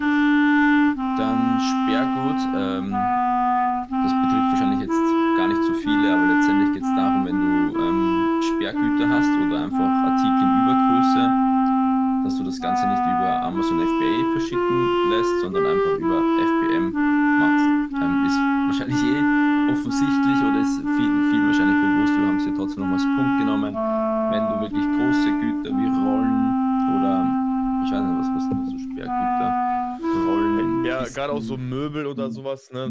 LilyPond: \new Staff \with { instrumentName = "clarinet" } { \time 4/4 \tempo 4 = 62 d'4 c'2 b4 | c'4 e'4 d'4 c'8 d'8 | e'4 d'4 c'2~ | c'4 b4 e'4 f'4 |
g'8 e'4 d'4 cis'4 d'8~ | d'8 cis'4 d'2 cis'8~ | cis'8 a4 d'4 c'4.~ | c'2 b4 e'4 | }